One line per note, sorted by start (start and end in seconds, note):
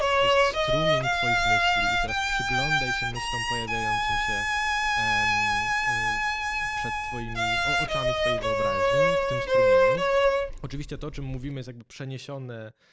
0.00 0.53 C#5
0.53 1.03 D#5
1.03 2.07 F5
2.07 3.12 G5
3.14 3.67 A#5
3.67 7.35 G#5
7.35 7.87 F5
7.88 8.40 D#5
8.41 9.47 C#5
9.47 9.97 C5
9.97 10.50 C#5